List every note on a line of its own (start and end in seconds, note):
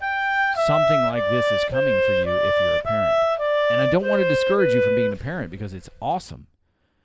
0.00 0.55 G5
0.55 1.12 E5
1.13 1.70 D5
1.71 2.25 C5
2.25 2.82 D5
2.84 3.38 E5
3.38 3.95 D5
4.01 4.56 C5
4.56 5.14 B4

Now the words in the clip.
something like this is coming for you if you're a parent. And I don't want to discourage you from being a parent because it's awesome.